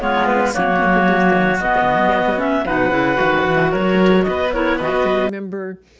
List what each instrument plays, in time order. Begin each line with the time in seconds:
0.00 cello G#3, clarinet B3 C#5, oboe F4
0.26 clarinet B4
0.52 cello F#3, clarinet A#3 C#5, oboe F#4
1.59 cello B3, clarinet B3 D#5
2.36 clarinet C#4 E5
2.66 cello B2, clarinet D#4 F#5, oboe B4
2.90 cello C#3, clarinet E4
3.14 cello D#3, clarinet F#4
3.47 cello E3
3.71 cello F#3, oboe A#4, clarinet C#5
4.23 cello B3, oboe B4, clarinet D#5
4.52 clarinet E4 C#5, oboe A#4
4.76 clarinet F#4 D#5, oboe B4